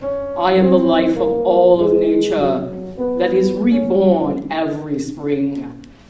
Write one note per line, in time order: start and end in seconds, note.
0.01 0.60 C#4
0.61 1.16 C4
1.16 1.75 A#3
1.78 2.38 G#3
2.38 2.97 F#3
2.97 3.70 B3
3.70 4.30 C#4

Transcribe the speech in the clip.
I am the life of all of nature that is reborn every spring.